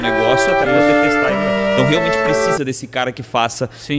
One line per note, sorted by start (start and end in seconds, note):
0.00 0.66 E4
0.00 0.66 G4
0.00 0.64 C#5
0.00 0.65 G5
0.64 1.27 D4
0.64 1.31 A4
0.64 1.91 D5
0.64 1.30 F5
1.27 1.92 G3
1.27 1.94 A#4
1.27 2.58 E5
1.91 2.58 A3
1.91 2.26 A4
1.91 2.56 C#5
2.28 2.58 G4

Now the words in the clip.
negócio até para poder testar. Então realmente precisa desse cara que faça Sim.